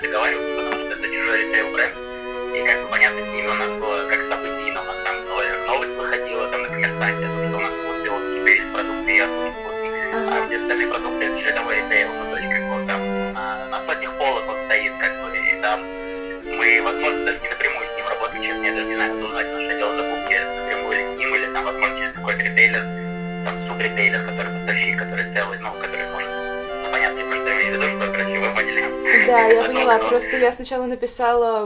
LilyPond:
<<
  \new Staff \with { instrumentName = "violin" } { \time 4/4 \tempo 4 = 63 d''4 cis''4 dis''2 | e''4 fis''8 e''8 dis''4 e''4~ | e''4 a''2. | g''4. f''8 e''2~ |
e''4~ e''16 f''4 g''4.~ g''16~ | g''16 f''2 e''4 f''8.~ | f''2. g''4 | f''8 e''8 d''4 c''2 | }
  \new Staff \with { instrumentName = "violin" } { \time 4/4 a'4 ais'4 b'4 c''4 | cis''2 b'2~ | b'4 e''8 d''8 e''4 d''4~ | d''4 c''8 b'8 c''2~ |
c''16 ais'4 a'4 d''4 cis''8.~ | cis''16 d''2 c''4.~ c''16~ | c''2. d''4~ | d''8 c''4 b'8 g'4 a'4 | }
  \new Staff \with { instrumentName = "viola" } { \time 4/4 fis'4 e'4 fis'4 gis'4~ | gis'4 fis'2 gis'4~ | gis'8 fis'8 e'4 a'8 g'8 f'8 e'8 | d'4 g'2.~ |
g'4~ g'16 f'4 ais'4 e'8.~ | e'16 a'4 g'2 a'8.~ | a'2. g'4~ | g'2 e'2 | }
  \new Staff \with { instrumentName = "cello" } { \time 4/4 d'4 cis'4 b4 gis4 | cis'4 ais4 b4 e4 | e'8 d'8 cis'8 b8 a4 d'8 c'8 | b8 a8 g4 c'2~ |
c'16 cis'4 d'4 ais4 a8.~ | a16 d'4 b4 c'4 f8.~ | f2. b4 | c'4 g4 c'4 a4 | }
>>